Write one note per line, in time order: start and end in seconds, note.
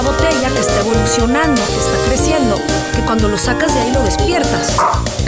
0.00 0.44 D#4
0.00 0.42 G4
0.00 0.42 A#4
0.00 0.63 D#5
0.42 0.86 G#3
0.42 0.84 G#4
0.42 0.63 C5
0.64 0.85 D5
0.64 0.85 F5
0.84 1.29 D#3
0.84 1.49 A#4
0.84 1.28 D#5
0.84 1.26 G5
1.26 1.72 A#3
1.26 1.71 D5
1.26 1.69 F5
1.52 1.72 G#4
1.72 2.14 C4
1.72 2.14 G4
1.72 2.13 C5
1.72 2.14 D#5
2.13 2.57 D4
2.13 2.57 F4
2.13 4.48 A#4
2.13 2.56 F5
2.56 3.42 D#4
2.56 3.41 D#4
2.56 3.20 G5
3.22 3.86 G#5
3.41 3.86 D4
3.41 3.84 F4
3.85 4.28 D#4
3.85 4.26 D#4
3.85 4.28 G5
4.26 4.69 A#3
4.26 4.70 D4
4.26 4.70 F5
4.49 4.70 G#4